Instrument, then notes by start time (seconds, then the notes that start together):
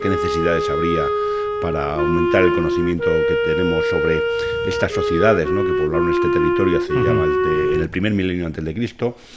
clarinet
0.00 G#4
1.95 F4
2.98 A#4
4.89 G#4
5.41 F#4
5.90 F4
6.86 F#4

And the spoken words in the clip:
qué necesidades habría para aumentar el conocimiento que tenemos sobre estas sociedades ¿no? que poblaron este territorio hace ya más de, en el primer milenio antes de Cristo.